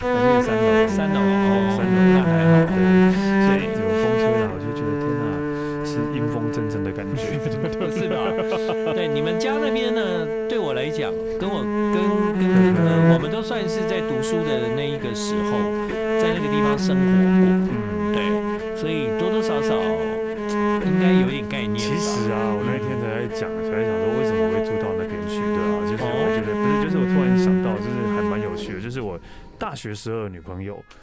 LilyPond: \new Staff \with { instrumentName = "cello" } { \time 4/4 \tempo 4 = 67 b8 a8 g4 fis8 e8 fis8 g8 | a4 d2. | a1~ | a8. gis4 fis8 e8 a4~ a16~ |
a8. gis4 a8 gis8 fis4 gis16~ | gis8. a2 gis8 fis8 gis16~ | gis2 a2 | gis4 a8 gis8 fis4 gis4 | }